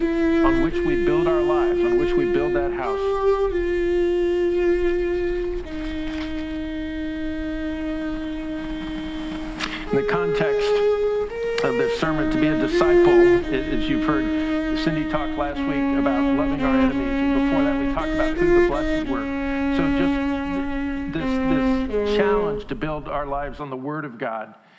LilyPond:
\new Staff \with { instrumentName = "viola" } { \time 4/4 \tempo 4 = 85 e'4 f'2. | g'4 f'2. | dis'1~ | dis'2 gis'2 |
ais'4 dis'4 f'4 dis'4~ | dis'2 cis'4. c'8 | cis'4. dis'8 f'8 dis'8 cis'4~ | cis'2 c'4 gis4 | }